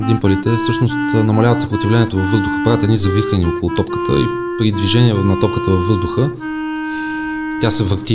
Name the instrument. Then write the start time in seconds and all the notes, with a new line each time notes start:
clarinet
0.00 C4
0.22 D4
0.43 E4
0.86 D4
1.28 C4
1.46 D4
1.69 E4
2.12 D4
2.99 G4
3.40 F4
3.65 E4
3.86 F4
4.68 E4
5.11 F4
6.36 D#4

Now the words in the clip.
димпалите, всъщност а, намаляват съпротивлението във въздуха, правят едни завихани около топката и при движение на топката във въздуха, тя се върти,